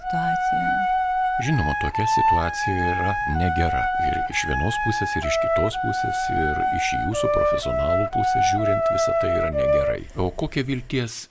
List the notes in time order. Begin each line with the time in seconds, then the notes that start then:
0.00 F#5
1.42 G#5
1.92 A5
2.40 G#5
3.33 F#5
4.30 G#5
5.22 E5
5.71 F#5
7.12 D5
7.61 E5
8.10 F#5
8.57 E5
9.52 D5